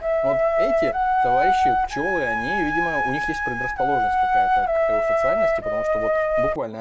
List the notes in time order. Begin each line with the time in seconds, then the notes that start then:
0.00 E5
0.92 F#5
1.90 G#5
3.76 F#5
4.66 E5
5.61 D#5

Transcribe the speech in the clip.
Вот эти товарищи, пчелы, они, видимо, у них есть предрасположенность какая-то к эусоциальности, потому что вот буквально